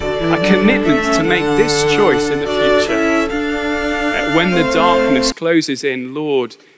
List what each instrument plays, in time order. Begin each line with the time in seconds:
0.00 cello D3, viola F#4, violin A4 D5
0.20 cello E3, viola E4
0.41 cello F#3, viola D4
0.63 cello G3
0.84 cello A3, violin E5
1.03 viola C#4
1.23 cello D3, viola D4, violin F#5
2.44 cello D4, viola F#4, violin D5
2.87 cello C#4, viola E4, violin E5
3.29 cello D4, viola D4, violin F5
4.50 cello A3, viola C4, violin C5